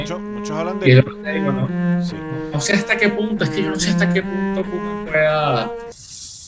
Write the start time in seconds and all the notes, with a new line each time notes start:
0.00 G#3
1.24 G3
1.67 F3
2.11 D#3
2.54 A#3
3.37 D#3
3.80 F3
4.22 G3
4.65 G#3
5.09 A#3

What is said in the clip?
Mucho, muchos hablan de... Y digo, no, sí. no, no, sé hasta qué punto, es que yo no sé hasta qué punto Kuman pueda...